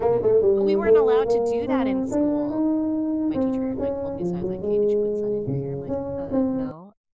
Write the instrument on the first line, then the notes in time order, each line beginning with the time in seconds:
tuba
0.00 A#3
0.22 A3
0.41 G3
0.84 A3
1.25 A#3
1.66 C4
2.11 D4
2.49 D#4
3.34 C4
3.78 C#4
4.19 F3
4.42 F#3
4.61 G#3
5.47 C#3
5.87 C#4
6.31 C4